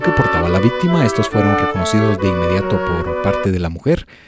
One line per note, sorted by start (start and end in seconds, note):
0.00 0.22 D4
0.00 0.87 F#4
0.00 0.44 A4
0.00 0.85 D5
0.23 0.33 C#4
0.33 0.44 D4
0.44 0.87 B3
0.44 1.09 B4
0.86 1.30 E4
0.86 1.29 G4
0.86 1.29 E5
1.11 1.31 C#5
1.29 1.74 D4
1.29 1.94 A4
1.29 1.74 D5
1.29 1.73 F#5
1.74 2.17 A3
1.74 2.17 C#5
1.74 2.19 E5
1.97 2.16 G4
2.16 2.60 B3
2.16 3.46 F#4
2.16 2.60 B4
2.16 2.60 D5
2.60 3.04 F#3
2.60 3.04 A#4
2.60 3.04 C#5
3.04 3.46 B3
3.04 3.46 B4
3.04 3.46 D5